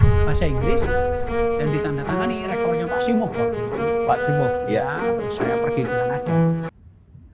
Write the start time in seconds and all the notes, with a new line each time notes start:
0.01 G#3
0.61 A#3
0.85 B3
1.27 A#3
1.65 G#3
2.08 F#3
2.49 A#3
2.87 B3
3.34 A#3
3.52 G#3
3.77 A#3
4.14 B3
4.99 A#3
5.19 G#3
5.43 A#3
5.87 B3
6.27 E3